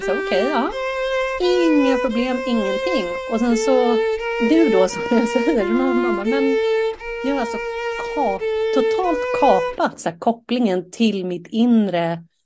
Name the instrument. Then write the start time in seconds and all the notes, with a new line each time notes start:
violin
0.00 G4
0.71 C5
1.41 B4
2.09 C5
3.49 A4
4.18 A#4
4.52 A4
4.88 A#4
5.58 F4
6.24 A4
6.99 A#4
8.39 A4
9.03 B4